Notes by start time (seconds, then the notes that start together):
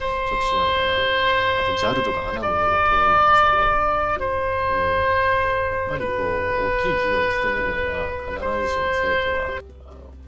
0.00 C5
2.42 D5
4.19 C5
5.99 B4
8.41 C5